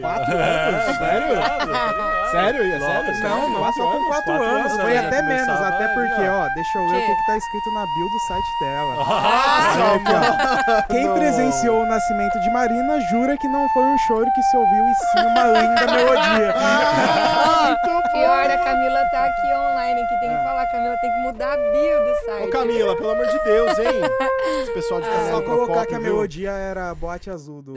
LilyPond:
\new Staff \with { instrumentName = "flute" } { \time 4/4 \tempo 4 = 73 f''2 dis''4 gis''4 | ais''4 gis''4 g''2 | a''4 ais''2.~ | ais''16 g''4 f''2~ f''8.~ |
f''16 a''4 g''4 f''4 e''8.~ | e''8. f''2.~ f''16~ | f''2 d''4 ais'4 | dis''4 c''4 ais'2 | }